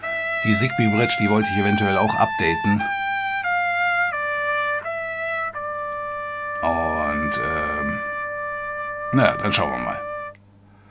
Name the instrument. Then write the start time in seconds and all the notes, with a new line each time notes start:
trumpet
0.02 E5
0.69 F5
1.40 G5
2.07 A5
2.78 G5
3.43 F5
4.12 D5
4.84 E5
5.54 D5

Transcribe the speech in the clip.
Die Zigbee Bridge, die wollte ich eventuell auch updaten, Und ähm, naja, dann schauen wir mal.